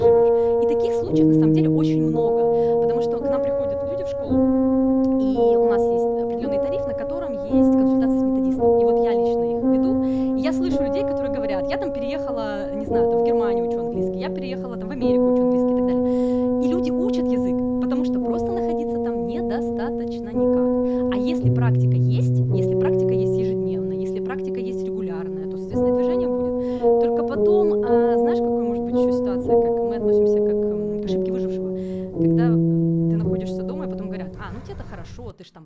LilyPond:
\new Staff \with { instrumentName = "tuba" } { \time 4/4 \tempo 4 = 56 ais4 dis4 ais4 cis'4 | c'4 ais4 cis'4 c'4 | ais4 c'4 cis'2 | ais4 fis4 b2~ |
b4 ais2 b4 | b,4 fis2. | b4 ais8 gis8 ais4 b8 ais8 | gis4 fis4 e4 fis4 | }